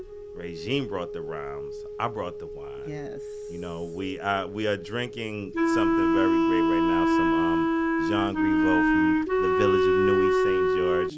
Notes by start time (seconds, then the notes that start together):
0.00 G#4
5.53 E4
8.32 D#4
9.26 F#4